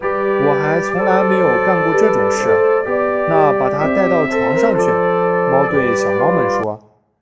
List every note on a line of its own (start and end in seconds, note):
0.00 1.44 G3
0.00 0.96 G4
0.00 0.95 B4
0.00 3.78 D5
0.97 2.84 A4
0.97 1.90 C5
1.44 1.91 F#3
1.90 2.39 G3
1.90 2.37 B4
2.37 2.86 A3
2.37 2.85 C5
2.84 3.31 B3
2.84 4.27 G4
2.84 4.27 D5
3.31 3.79 G3
3.78 4.74 C4
3.78 4.74 E5
4.27 4.54 A4
4.27 5.68 C5
4.54 4.75 A#4
4.74 5.70 F3
4.74 5.70 A4
4.74 6.63 D5
5.68 6.63 G3
5.68 6.18 G4
5.68 6.63 B4
6.18 6.63 F4